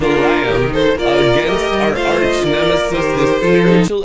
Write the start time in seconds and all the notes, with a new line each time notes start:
0.00 A#3 D4 F4 A#4
0.45 D#3 D#4 G4
0.72 A4 C5
0.95 A#3 F4 A#4 D5
1.45 A3 G4 D#5
1.70 G3
1.93 A3 F4 C5 F5
2.21 D#5
2.43 A#3 A#4 D5
2.91 D#3 G4 C5
3.39 F3 F4 A4
3.66 D#4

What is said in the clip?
the Lamb against our arch nemesis, the spiritual